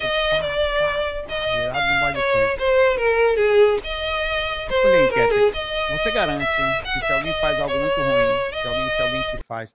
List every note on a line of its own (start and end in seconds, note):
0.00 0.41 D#5
0.41 1.26 D5
1.28 1.71 D#5
1.73 2.14 F5
2.14 2.56 C#5
2.59 2.97 C5
2.97 3.36 A#4
3.36 3.79 G#4
3.83 4.68 D#5
4.69 5.10 C5
5.10 5.30 A#4
5.30 5.52 G#4
5.53 6.38 D#5
6.39 6.82 E5
6.84 7.02 F#5
7.02 7.23 E5
7.24 7.66 D#5
7.67 8.52 C#5
8.52 9.37 D#5